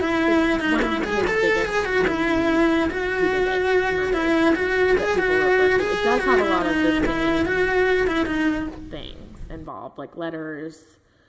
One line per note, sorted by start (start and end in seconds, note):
0.00 0.59 E4
0.59 0.80 D#4
0.81 1.02 E4
1.04 1.25 G#4
1.27 1.65 A4
1.65 1.85 G#4
1.85 2.05 F#4
2.07 2.89 E4
2.90 4.13 F#4
4.13 4.54 E4
4.55 4.96 F#4
4.97 5.18 G#4
5.18 5.79 F#4
5.79 6.19 G#4
6.19 6.39 F#4
6.40 6.61 E4
6.61 7.03 D#4
7.06 7.45 E4
7.45 8.07 F#4
8.07 8.26 E4
8.26 8.67 D#4